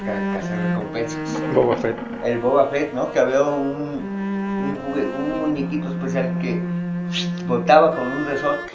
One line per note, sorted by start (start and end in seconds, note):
0.00 0.39 G3
0.42 0.81 F3
0.81 1.60 D#3
1.62 3.99 A#3
3.99 4.75 G3
4.75 5.54 C4
5.55 7.92 F3
7.92 8.68 F4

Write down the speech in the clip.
recompensas. Boba Fett. El Boba Fett, ¿no? Que había un, un, un muñequito especial que botaba con un resorte.